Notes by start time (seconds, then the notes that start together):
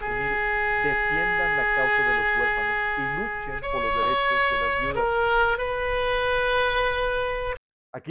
0.00 G#4
3.62 C#5
4.95 A#4
5.57 B4